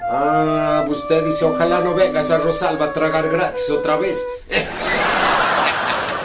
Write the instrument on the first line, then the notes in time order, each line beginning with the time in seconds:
flute
0.00 F5
0.44 E5
0.89 D5
2.63 C#5
3.52 B4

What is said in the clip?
Ah, usted dice, ojalá no vengas a Rosalba a tragar gratis otra vez.